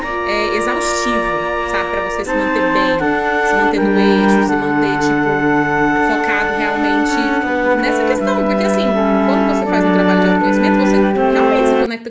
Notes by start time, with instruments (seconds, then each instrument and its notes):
0.00 cello A#3, clarinet F4 A#5, flute D5
2.25 cello C4, clarinet D#4 A5, flute C5
2.98 clarinet D4 F#5, cello D4, flute A4
3.76 cello G3, flute A#4, clarinet G5
4.47 cello D3, flute A4, clarinet F#5
5.97 cello D4
7.08 cello C#4
7.42 cello B3, flute B4
7.80 cello A3
8.19 cello G3, clarinet E5
8.92 clarinet C#4, flute A4
9.65 cello F#3, clarinet D4 D5
10.40 cello G3, clarinet B4
10.79 flute G4
11.13 cello A3, clarinet C4 C5
11.54 flute F#4